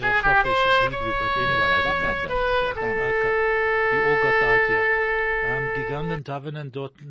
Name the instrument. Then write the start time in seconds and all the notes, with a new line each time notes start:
oboe
0.01 G#4
0.22 G4
0.44 C5
0.91 C#5
2.28 B4
2.75 A4